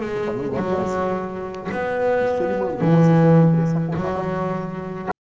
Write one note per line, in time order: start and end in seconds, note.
0.00 0.56 G#3
0.56 1.69 F#3
1.71 2.80 B3
2.80 3.94 E3
3.96 5.09 F#3